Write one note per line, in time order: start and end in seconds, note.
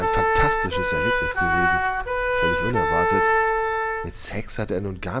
0.00 0.68 A4
0.71 1.35 B4
1.35 2.03 F#4
2.06 2.73 B4
2.73 4.10 A4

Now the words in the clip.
ein fantastisches Erlebnis gewesen, völlig unerwartet. Mit Sex hatte er nun gar